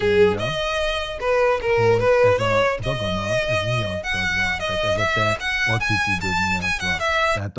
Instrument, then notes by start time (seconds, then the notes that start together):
violin
0.00 G#4
0.38 D#5
1.20 B4
1.61 A#4
1.99 B4
2.38 C#5
2.83 D#5
4.03 F#5
4.59 D#5
4.97 E5
5.40 F#5
5.80 G#5
6.20 A5
6.61 G#5
6.79 F#5
6.99 E5